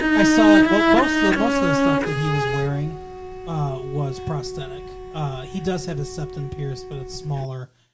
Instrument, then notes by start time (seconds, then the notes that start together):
cello
0.00 D#4
0.65 E4
0.99 D#4
1.34 C#4
2.04 G#4
2.68 F#4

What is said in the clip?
I saw it. Well, most of the most of the stuff that he was wearing uh, was prosthetic. Uh, he does have his septum pierced, but it's smaller